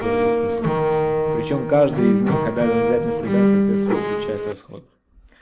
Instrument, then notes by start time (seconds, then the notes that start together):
double bass
0.00 A#3
0.65 D#3
1.96 G3
2.29 D#3
2.59 A#3
3.25 G3
3.92 G#3